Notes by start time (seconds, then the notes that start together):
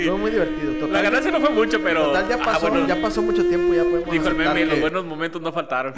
0.00 D#4
2.69 C#4
2.89 D#4
3.14 F4
4.06 D#4